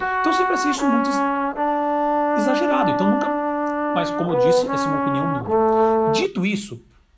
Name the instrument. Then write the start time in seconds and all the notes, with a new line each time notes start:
trombone
0.00 F#4
0.79 C#4
1.55 D4
4.30 B3
4.65 C#4
5.47 A3